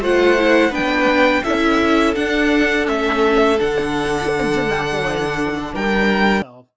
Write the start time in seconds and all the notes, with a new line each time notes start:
0.00 A3 F4 C5 F#5
0.38 E4
0.70 B3 D4 B4 G5
1.43 C#4 E4 A4 E5
2.15 D4 F#5
2.85 A3 C#4 E5
3.59 D3 D4 F#5
5.74 G3 A#4 G5